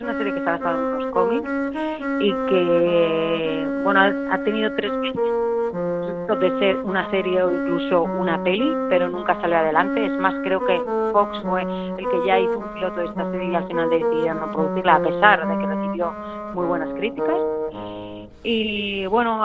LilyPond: \new Staff \with { instrumentName = "bassoon" } { \time 4/4 \tempo 4 = 105 cis'4 c'4 ais8 cis'8 dis'8 cis'8 | c'4 gis4 cis'2~ | cis'8 c'8 ais4 f4 c'4 | gis4 cis'4 fis4 c'4 |
gis4 cis'4. b8 a8 gis8 | fis4 b8 ais8 gis4 fis4 | b8 ais8 gis8 fis8 f4 g4 | gis4 cis4 dis4 gis,4 | }